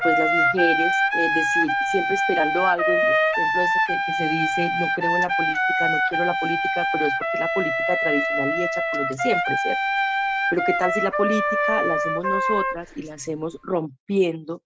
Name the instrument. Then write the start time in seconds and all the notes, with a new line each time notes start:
trumpet
0.00 F5
0.57 G5
1.10 G#5
1.67 G5
2.78 D#5
3.33 A5
3.87 G5
5.00 A5
5.29 G5
5.54 F#5
6.12 G5
7.21 E5
9.18 F5
9.44 G5
10.57 F5
10.81 E5
11.12 D5
12.23 C5